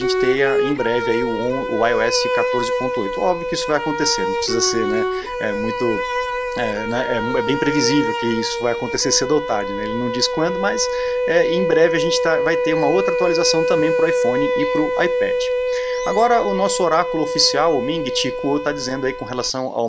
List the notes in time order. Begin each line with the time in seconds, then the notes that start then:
0.00 F#4
0.38 G#4
0.77 A#4
1.49 B4
3.74 A#4
4.47 F#4
5.25 B4
6.75 A#4
9.00 B4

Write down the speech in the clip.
gente tenha em breve aí o, o iOS 14.8. Óbvio que isso vai acontecer, não precisa ser, né, é muito é, né, é, é, bem previsível que isso vai acontecer cedo ou tarde. Né? Ele não diz quando, mas é, em breve a gente tá, vai ter uma outra atualização também para o iPhone e para o iPad. Agora, o nosso oráculo oficial, o Ming Chi Kuo, está dizendo aí com relação ao